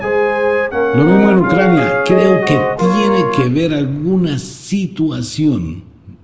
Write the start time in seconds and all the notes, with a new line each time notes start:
0.00 G#3 G#4 C5 G#5
0.70 A#3 C#4 A#4 F#5
1.05 C4 D#4
1.39 C#4 F4 G#4 F5
1.60 F#4
1.75 G#4 C#5
2.07 G#3 D#5
2.41 F#4 C5
2.77 A#3 F4 A#4 C#5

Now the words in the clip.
Lo mismo en Ucrania. Creo que tiene que ver alguna situación